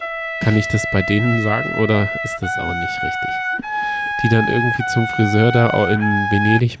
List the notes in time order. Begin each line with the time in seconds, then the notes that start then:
0.00 E5
2.41 F#5
3.62 G#5
4.79 F#5
5.99 G#5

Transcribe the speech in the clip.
kann ich das bei denen sagen oder ist das auch nicht richtig? Die dann irgendwie zum Friseur da in Venedig